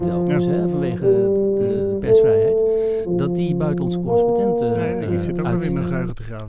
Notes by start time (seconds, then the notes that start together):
0.00 F3
1.02 G3
2.05 A3
3.05 F3
4.06 A#3
5.07 F3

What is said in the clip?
telkens, ja. hè, vanwege de, de, persvrijheid, dat die buitenlandse correspondenten Nee, ik zit ook wel weer in mijn geheugen te graven,